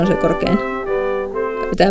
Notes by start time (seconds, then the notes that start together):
0.00 B3 D4 G4 D5
0.41 C4 E5
0.85 G3 B3 D5
1.31 A3 C4 C5
1.53 F#4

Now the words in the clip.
on se korkein, mitä